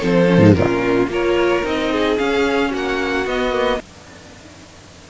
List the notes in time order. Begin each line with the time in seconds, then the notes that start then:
0.00 F3 C4 A4 C5
0.26 C#4
0.39 D#4
0.53 A#2 C#4 F4 A#4
1.07 A#3 F4 A#4 C#5
1.63 C4 D#4 D#5
1.92 G#4
2.17 C#4 F5
2.70 A#3 F#4 F#5
3.25 B3 D#5
3.51 A#3